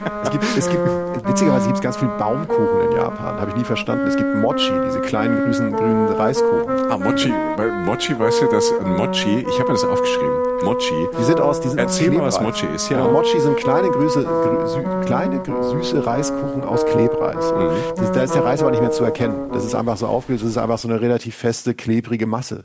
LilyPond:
\new Staff \with { instrumentName = "bassoon" } { \time 4/4 \tempo 4 = 97 gis4 f4 g4 gis4 | ais4 gis4~ gis16 cis'4 c'8.~ | c'16 cis'4 a4 ais8 c'8 cis'8 dis'16~ | dis'16 f'4 ais4 fis4 b8.~ |
b2 e4 fis4 | gis4 ais4 b4 e4 | fis4 b,4 cis4 dis4 | e4 fis8 e8 dis4 cis8 b,8 | }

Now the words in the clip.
Es gibt, es gibt, witzigerweise gibt es ganz viel Baumkuchen in Japan. Habe ich nie verstanden. Es gibt Mochi, diese kleinen grüßen, grünen Reiskuchen. Ah, Mochi, weil Mochi, weißt du, dass ein Mochi, ich habe mir das aufgeschrieben. Mochi. Die sind aus, die sind Erzähl aus mal, was Mochi ist, ja. Genau, Mochi sind kleine, grüße, grü, sü, kleine, süße Reiskuchen aus Klebreis. Mhm. Da ist der Reis aber nicht mehr zu erkennen. Das ist einfach so aufgelöst. Das ist einfach so eine relativ feste, klebrige Masse.